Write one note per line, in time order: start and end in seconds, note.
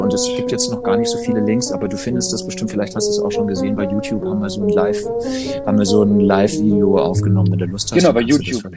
0.00 0.83 B3
0.83 1.25 A#3
1.25 1.65 B3
1.65 2.07 C#4
2.11 2.94 F#3
2.94 3.33 G#3
3.33 3.54 A#3
3.55 3.76 C4
3.77 4.19 C#4
4.20 4.59 F#3
4.59 5.01 G#3
5.04 5.23 A#3
5.23 5.44 C4
5.45 5.65 C#4
5.65 5.86 C4
5.86 6.07 A#3
6.08 6.29 G#3
6.29 6.48 G3
6.48 6.69 D#3
6.69 7.11 G#3
7.13 7.55 G#2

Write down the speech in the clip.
Und es gibt jetzt noch gar nicht so viele Links, aber du findest das bestimmt, vielleicht hast du es auch schon gesehen, bei YouTube haben wir so ein Live, haben wir so ein Live-Video aufgenommen, wenn du Lust hast. Genau, bei YouTube.